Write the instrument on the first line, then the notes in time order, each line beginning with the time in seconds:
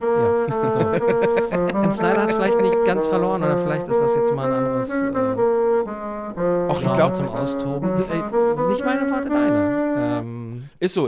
bassoon
0.00 A#3
0.49 A3
0.99 A#3
1.51 F3
1.72 G3
1.96 A3
2.45 A#3
2.93 D#3
3.39 F3
3.88 A#3
4.40 C4
4.87 C#4
5.13 C4
5.35 A#3
5.84 G#3
6.36 F3
6.81 F#3
7.31 C#3
7.81 F#3
8.08 G#3
8.31 A#3
8.55 B3
8.77 C#4
9.27 D4